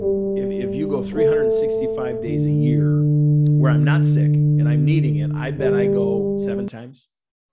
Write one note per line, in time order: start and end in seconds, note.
0.00 1.11 G3
1.15 2.25 A3
2.25 5.58 D3
5.58 6.68 G3